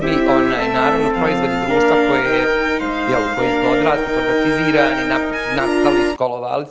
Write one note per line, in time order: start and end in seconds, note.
0.00 0.55 C4
0.00 0.56 E4
0.00 0.57 G4
0.00 1.13 E5
0.55 1.11 A3
0.55 1.67 C4
0.55 1.69 A4
1.13 1.69 F3
1.13 2.23 F5
1.67 2.24 A#3
1.67 2.23 D4
1.67 2.79 A#4
2.23 2.80 D#3
2.23 3.37 D#4
2.23 2.79 G5
2.79 3.36 G#3
2.79 3.36 C5
2.79 3.91 F5
3.36 3.92 A#3
3.36 3.92 D4
3.36 6.16 A#4
3.92 5.05 D#3
3.92 5.58 D#4
3.92 5.32 G5
5.05 5.61 D#4
5.32 5.59 G#5
5.58 6.16 D4
5.58 6.14 F4
5.58 6.15 A#5